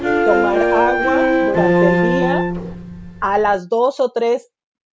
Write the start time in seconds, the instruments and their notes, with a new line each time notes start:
0.00 double bass D4, viola F4, horn A4, clarinet F5
0.27 double bass C4
0.49 double bass A#3, horn D5, clarinet G5
1.03 double bass C4, viola E4, horn C5
1.53 double bass F3, viola F4, clarinet A5